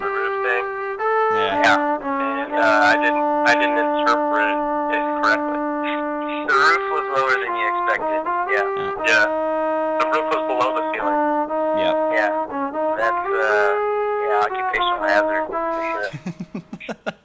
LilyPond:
\new Staff \with { instrumentName = "trombone" } { \time 4/4 \tempo 4 = 120 g'2 a'4 d'4 | cis'4 d'2.~ | d'1~ | d'4 g'2 f'4 |
dis'8 f'8 g'4 dis'2~ | dis'2 d'4 dis'4~ | dis'4 cis'8 dis'8 f'8 g'8 gis'4~ | gis'4 fis'8 f'8 dis'4 e'4 | }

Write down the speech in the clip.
the roof thing, Yeah. Yeah. and Yeah. uh, I didn't I didn't interpret it correctly. The roof was lower than you expected. Yeah. Yeah, the roof was below the ceiling. Yep. Yeah. That's, uh, yeah, occupational hazard for sure.